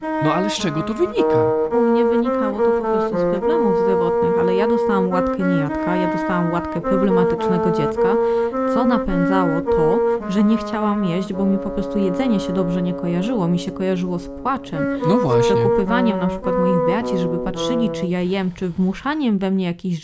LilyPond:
\new Staff \with { instrumentName = "bassoon" } { \time 4/4 \tempo 4 = 106 dis'4 gis4 dis4 ais4 | c'8 ais8 a8 f8 ais2~ | ais4 c'8 cis'8 dis'2 | c'8 ais8 a4 ais4 c'4 |
cis'4 ais4 gis2 | cis1~ | cis2 cis'8 b8 ais4 | fis4 b4 b,4 e4 | }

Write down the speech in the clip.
No ale z czego to wynika? U mnie wynikało to po prostu z problemów zdrowotnych, ale ja dostałam łatkę niejadka, ja dostałam łatkę problematycznego dziecka, co napędzało to, że nie chciałam jeść, bo mi po prostu jedzenie się dobrze nie kojarzyło. Mi się kojarzyło z płaczem, No z właśnie. przekupywaniem na przykład moich braci, żeby patrzyli, czy ja jem, czy wmuszaniem we mnie jakichś